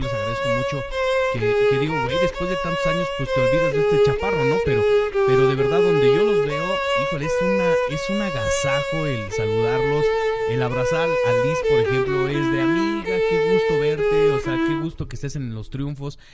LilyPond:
\new Staff \with { instrumentName = "violin" } { \time 4/4 \tempo 4 = 129 cis''2 c''4 gis'4 | ais'8 c''8 cis''2 c''4 | gis'4 ais'4 gis'4 g'4 | gis'2 cis''4. b'8~ |
b'4 cis''2. | a'2. b'4~ | b'4 a'8 g'8 fis'8 e'4. | a'2 gis'4 e'4 | }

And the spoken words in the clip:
les agradezco mucho, que, que digo, güey, después de tantos años, pues te olvidas de este chaparro, ¿no? Pero, pero de verdad, donde yo los veo, híjole, es una, es un agasajo el saludarlos, el abrazar a Liz, por ejemplo, es de amiga, qué gusto verte, o sea, qué gusto que estés en los triunfos.